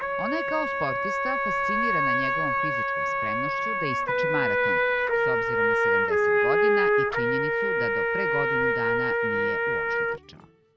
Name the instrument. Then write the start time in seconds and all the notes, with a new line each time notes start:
trumpet
0.00 C#5
4.07 B4
5.09 A#4
6.10 G#4
7.14 A#4